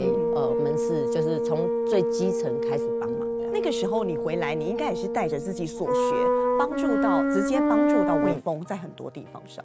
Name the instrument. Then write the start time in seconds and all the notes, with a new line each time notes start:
bassoon
0.00 A#3
5.84 B3
6.69 C#4
7.52 D4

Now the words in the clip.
嗯、呃，门市就是从最基层开始帮忙的。那个时候你回来，你应该也是带着自己所学，帮助到直接帮助到微风在很多地方上。